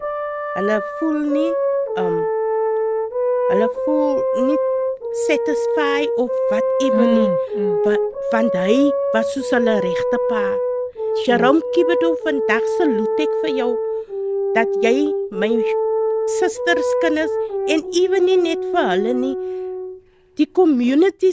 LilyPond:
\new Staff \with { instrumentName = "horn" } { \time 4/4 \tempo 4 = 96 d''2 cis''4 a'4~ | a'4 b'4 c''2 | ais'2 c''2 | gis'4 cis''2 b'4~ |
b'4. a'8 gis'8 b'4 a'8~ | a'2~ a'8 g'4.~ | g'8 a'2 b'4 a'8 | g'8 fis'2.~ fis'8 | }